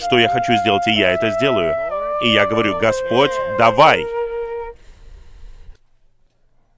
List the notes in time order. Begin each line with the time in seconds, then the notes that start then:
0.00 F5
0.95 E5
1.89 D5
2.87 C5
3.79 A#4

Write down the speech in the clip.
что я хочу сделать, и я это сделаю. И я говорю, Господь, давай.